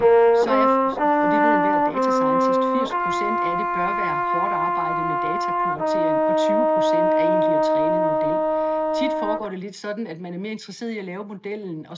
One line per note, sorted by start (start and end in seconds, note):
0.00 0.46 A#3
0.47 0.95 C4
0.98 1.92 D4
1.92 2.89 C4
2.90 5.78 F4
5.78 9.41 D#4